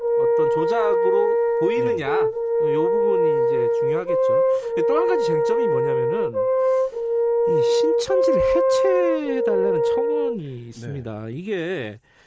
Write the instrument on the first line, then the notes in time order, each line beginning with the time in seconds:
horn
0.00 A#4
2.03 A4
2.32 A#4
4.05 C5
4.62 A#4
6.33 C5
6.92 A#4
8.06 C5
9.24 A#4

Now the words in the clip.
어떤 조작으로 보이느냐 예. 요 부분이 이제 중요하겠죠. 또 한 가지 쟁점이 뭐냐면은 이 신천지를 해체해 달라는 청원이 있습니다. 네. 이게